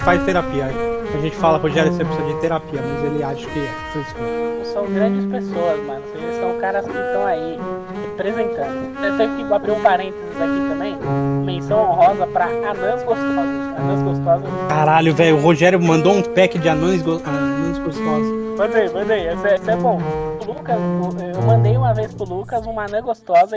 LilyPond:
\new Staff \with { instrumentName = "double bass" } { \time 4/4 \tempo 4 = 87 cis'8 c'8 ais8 gis8 fis8 f8 dis4 | ais4 dis'4 ais4 g4 | gis4 ais4 b4 fis8 gis8 | ais8 c'8 cis'4 gis4 cis'4 |
cis4 fis8 gis8 ais8 b8 cis'4 | cis4 fis4 gis4 ais4 | c'4 cis'4 a4 ais8 gis8 | fis8 f8 dis4 f4 ais,4 | }